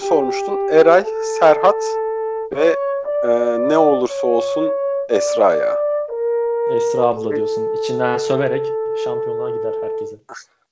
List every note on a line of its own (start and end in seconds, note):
0.00 1.00 G4
1.03 2.52 A4
2.52 3.03 C#5
3.05 4.06 D5
4.07 5.08 C#5
5.09 6.08 D5
6.08 7.10 A#4
7.14 10.19 A4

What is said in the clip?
sormuştun. Eray, Serhat ve e, ne olursa olsun Esra ya. Esra abla diyorsun. İçinden söverek şampiyonluğa gider herkese.